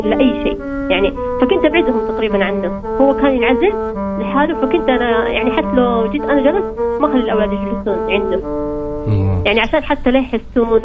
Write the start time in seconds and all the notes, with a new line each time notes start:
0.00 D4
0.57 C#4
1.13 B3
1.68 A3
2.28 G3
2.81 A3
3.36 A#3
3.67 A3
3.93 G3
4.50 A3
5.06 A#3
5.35 A3
5.60 G3
6.16 A3
6.76 A#3
7.01 A3
7.28 G3
7.85 A3
8.40 D3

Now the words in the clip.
لأي شيء. يعني فكنت أبعدهم تقريبا عنه. هو كان ينعزل لحاله فكنت أنا يعني حتى لو جيت أنا جلست ما أخلي الأولاد يجلسون عنده. يعني عشان حتى لا يحسون